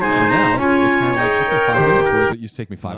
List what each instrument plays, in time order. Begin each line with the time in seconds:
0.00 double bass G#3, clarinet D#4 G#5, trumpet C5
0.29 clarinet A#5
0.56 double bass C#4, clarinet F4 G#5, trumpet C#5
1.15 double bass D#4, clarinet G#4 G5
1.47 clarinet A#4
1.73 double bass D#3, clarinet G4, trumpet C5
2.05 trumpet A#4